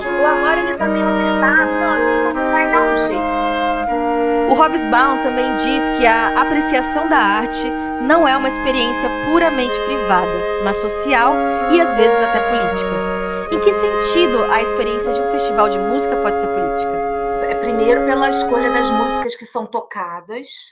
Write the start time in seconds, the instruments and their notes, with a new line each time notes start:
0.00 bassoon C#3, clarinet F4, oboe G#4, flute C#5
0.77 bassoon G3, clarinet D#4, oboe A#4, flute D#5
1.56 bassoon G#3, oboe G#4, flute C5
1.94 bassoon A#3
2.32 bassoon C4, oboe G4, flute D#5
2.70 bassoon A#3
3.09 bassoon G#3, oboe C5, flute F5
3.86 bassoon A#3, clarinet D4, oboe A#4
4.64 bassoon D#3, clarinet D#4, flute G5
8.10 bassoon G#3, oboe C5, flute G#5
9.64 clarinet G#4, flute D#5
11.17 bassoon C#4, oboe C#5, flute F5
11.58 bassoon C4
11.95 bassoon A#3, clarinet A#4
12.33 bassoon G#3
12.70 bassoon F#3, flute D#5
13.47 bassoon G#3, clarinet G#4, oboe C5
15.02 bassoon C#3, oboe C#5, flute F5
17.73 bassoon C#4
18.12 flute F#5
18.47 bassoon C4, oboe D#5, flute G#5